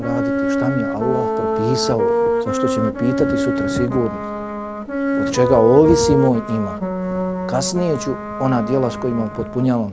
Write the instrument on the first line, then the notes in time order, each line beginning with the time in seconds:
bassoon
0.00 C#4
0.99 A3
1.96 A#3
2.44 C4
2.93 C#4
3.88 G#3
4.87 C#4
5.33 B3
5.82 A#3
6.32 G#3
6.79 F#3
7.73 G#3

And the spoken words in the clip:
raditi, šta mi je Allah propisao, zašto će me pitati sutra sigurno, od čega ovisi moj iman. Kasnije ću ona djela s kojima potpunjavam